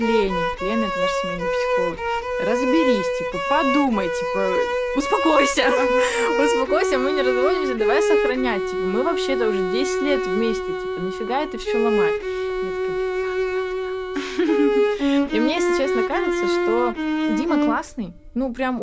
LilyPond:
\new Staff \with { instrumentName = "violin" } { \time 4/4 \tempo 4 = 108 ais'8 b'8 cis''4. b'4 ais'8 | b'2 cis''4 b'4~ | b'4 cis''4 b'4 ais'4 | fis'2 gis'4 fis'4~ |
fis'1~ | fis'4 gis'4 fis'2~ | fis'2 gis'4 cis'8 dis'8 | f'8 fis'8 f'4. dis'4 d'8 | }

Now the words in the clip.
Лене. Лена это наш семейный психолог. Разберись, типа, подумай, типа, успокойся. Ага, ага. Успокойся, мы не разводимся, давай сохранять. Типа, мы вообще-то уже 10 лет вместе, типа, нафига это все ломать? Я такая, блин, ладно, да, ты прав. И мне, если честно, кажется, что Дима классный, ну, прям